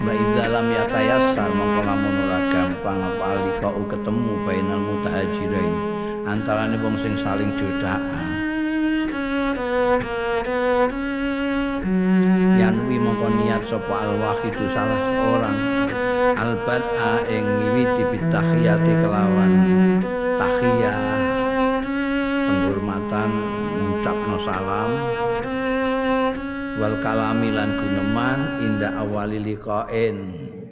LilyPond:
\new Staff \with { instrumentName = "cello" } { \time 4/4 \tempo 4 = 66 gis8 ais8 c'8 gis8 cis'4 ais4 | gis2. cis'4~ | cis'4 dis'4 cis'8 b8 ais8 b8 | cis'4 fis4 gis4 ais4 |
c'4 cis'8 b8 ais4 b4 | e4 fis4 b4 c'4 | cis'4 gis2 ais4 | c'4 cis'2. | }